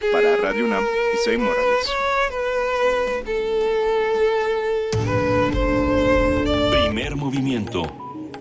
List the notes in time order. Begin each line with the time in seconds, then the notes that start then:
0.01 G#4
0.49 A#4
1.38 B4
1.86 C#5
2.30 B4
3.26 A4
5.05 B4
5.53 C5
6.45 D5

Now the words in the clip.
Para Radio UNAM, Isai Morales. Primer movimiento